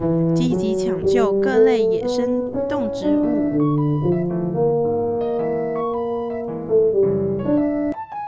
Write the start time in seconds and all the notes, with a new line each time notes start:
0.00 E3
0.50 F#3
1.02 G3
1.52 A3
2.01 B3
2.53 C#4
3.02 D4
3.51 D3
4.03 F3
4.54 A#3
6.68 A3
6.92 G3
7.45 D4